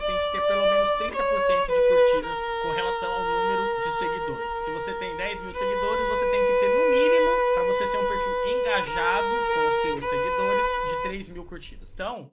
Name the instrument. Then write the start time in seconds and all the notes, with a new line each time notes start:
violin
0.00 D5
1.13 C#5
1.68 B4
2.22 A#4
5.53 B4
8.86 A#4
10.01 B4